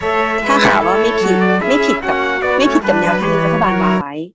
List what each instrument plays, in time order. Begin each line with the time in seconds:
0.00 cello A3, trombone A4, violin C#5, trumpet E5
0.41 cello G#3, trombone E4, violin B4
0.79 cello A3, violin A4, trumpet C#5
1.20 cello F#3, trombone F#4
1.40 trumpet D5
1.59 cello C#4, trombone E4, violin G#4, trumpet E5
2.01 cello A#3, trombone C#4, violin F#4, trumpet F#5
2.40 trombone B3, cello B3, trumpet D5
2.59 cello A3, trombone C#4, trumpet C#5
2.81 cello G3, trombone D4, violin B4, trumpet B4
3.05 cello F#3
3.20 cello E3, trombone G4, trumpet C#5
3.62 cello F#3, trombone F#4, violin A#4
3.81 trombone E4